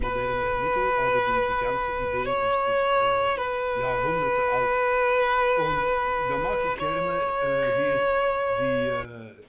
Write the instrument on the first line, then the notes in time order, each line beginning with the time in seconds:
violin
0.02 B4
2.25 C#5
3.37 B4
6.78 C#5